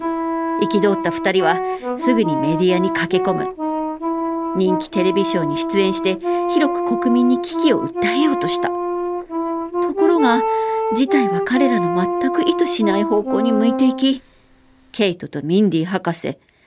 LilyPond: \new Staff \with { instrumentName = "saxophone" } { \time 4/4 \tempo 4 = 136 e'2. fis'4 | b8 e'8 dis'4 e'4 fis'4 | dis'4 e'4. dis'8 e'4~ | e'2 f'2~ |
f'4 e'4 f'2~ | f'4 e'4 f'8 g'8 a'4~ | a'4 g'4 f'2~ | f'4 e'4 c'2 | }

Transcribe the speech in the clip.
憤った二人はすぐにメディアに駆け込む。人気テレビショーに出演して広く国民に危機を訴えようとした。ところが、事態は彼らの全く意図しない方向に向いていき、ケイトとミンディ博士、